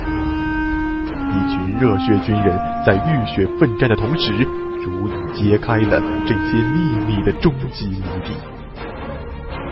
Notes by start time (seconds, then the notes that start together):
0.00 D#4
1.13 C#4
1.69 C4
2.27 A#3
3.40 F4
5.64 D#4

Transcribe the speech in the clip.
一群热血军人在浴血奋战的同时，逐一揭开了这些秘密的终极谜底。